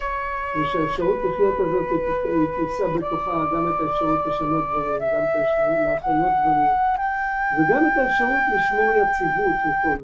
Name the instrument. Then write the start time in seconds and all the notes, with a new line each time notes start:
flute
0.00 C#5
1.00 B4
3.00 D5
4.99 E5
6.01 F#5
6.97 G5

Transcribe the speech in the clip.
ושהאפשרות לחיות הזאת היא היא תישא בתוכה גם את האפשרות לשנות דברים, גם את האפשרות להחיות דברים, וגם את האפשרות לשמור יציבות וכל